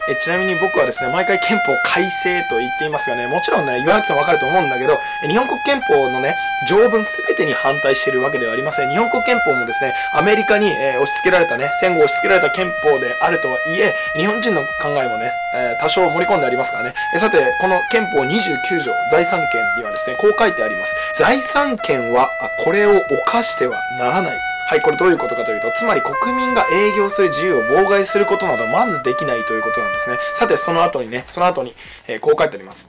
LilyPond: \new Staff \with { instrumentName = "trumpet" } { \time 4/4 \tempo 4 = 62 dis''4 f''4 g''4 gis''4 | g''4 gis''4 g''4 dis''4~ | dis''4 f''4 g''4 gis''4 | f''4 dis''2~ dis''8 f''8~ |
f''4. gis''4 fis''4 f''8~ | f''8 dis''2 e''4.~ | e''8 fis''4. e''4 c''4 | d''4 e''4 d''2 | }